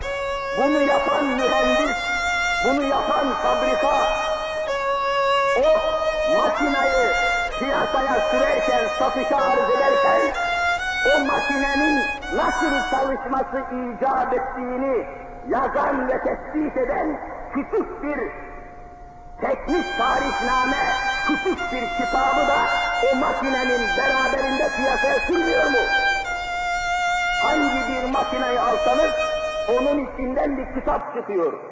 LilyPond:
\new Staff \with { instrumentName = "violin" } { \time 4/4 \tempo 4 = 64 cis''4. dis''8 f''4 dis''4~ | dis''4 cis''4 dis''4 f''4 | dis''2 cis''4 f''8 fis''8 | gis''4 fis''4 f''2~ |
f''1~ | f''4 g''2 f''4~ | f''4 g''4 gis''4 g''4 | f''2 dis''2 | }